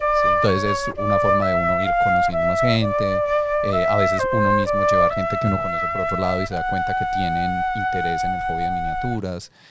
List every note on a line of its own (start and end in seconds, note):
0.00 0.46 D5
0.46 0.93 C#5
0.96 1.41 D5
1.41 1.84 E5
1.84 2.31 F5
2.31 2.78 E5
2.80 3.72 D5
3.72 4.18 E5
4.18 4.65 C5
4.65 5.09 D5
5.09 6.49 E5
6.50 9.17 F#5